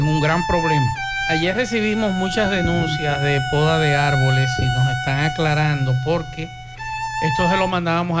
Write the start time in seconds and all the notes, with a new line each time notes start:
0.00 A5
0.95 G5
1.44 F#5
6.78 A5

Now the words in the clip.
en un gran problema. Ayer recibimos muchas denuncias de poda de árboles y nos están aclarando porque esto se lo mandábamos